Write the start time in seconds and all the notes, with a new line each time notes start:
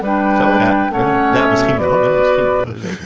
0.00 G3 D4 B4 G5
0.89 A3 C#4 C#5 F#5
1.36 E5
1.76 B3 F#4 B4 D5